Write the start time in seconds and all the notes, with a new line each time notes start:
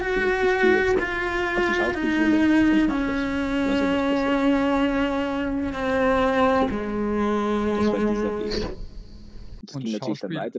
0.00 F#4
0.99 F4
1.94 D#4
2.88 C#4
5.72 C4
6.70 G#3